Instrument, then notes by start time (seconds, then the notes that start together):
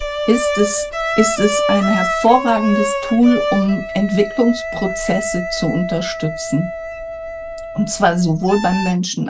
violin
0.00 D5
0.92 E5
1.37 D5
1.81 E5
2.28 C#5
3.23 D5
3.68 E5
8.47 A5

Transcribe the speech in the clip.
ist es, ist es ein hervorragendes Tool, um Entwicklungsprozesse zu unterstützen. Und zwar sowohl beim Menschen